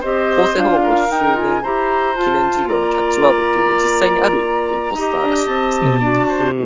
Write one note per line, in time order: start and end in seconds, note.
0.00 0.55 C4
0.00 0.55 G4
0.00 0.80 C5
0.00 0.56 D#5
0.55 1.08 D4
0.55 1.08 F4
0.55 1.10 F5
0.83 1.62 A#4
1.08 1.33 D#4
1.08 1.62 D#4
1.08 1.36 G5
1.33 1.60 F4
1.33 1.63 G#5
1.62 2.15 E4
1.62 2.15 G4
1.62 2.68 C5
1.62 2.15 A#5
2.15 4.93 F4
2.15 2.69 F4
2.15 2.68 A5
2.68 4.92 A#3
2.68 4.94 D5
2.68 5.45 A#5
4.92 5.19 D#4
4.92 6.01 G4
4.92 5.99 D#5
5.21 5.47 D4
5.45 5.99 C4
5.45 6.52 A5
5.99 6.52 D4
5.99 6.52 F#4
5.99 6.26 D5
6.28 6.52 C5